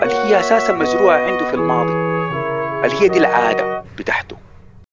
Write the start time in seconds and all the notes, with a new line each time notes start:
0.00 A#3 F#4 C#5 F#5
0.38 E5
0.78 B3 B4 D#5
1.55 E3 G#4 C#5
2.30 C#3 E4 A#4
2.69 G#4
3.04 F#3 F#4 A#4 D#5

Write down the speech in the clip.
اللي هي أساسا مزروعة عنده في الماضي؟ اللي هي دي العادة بتاعته؟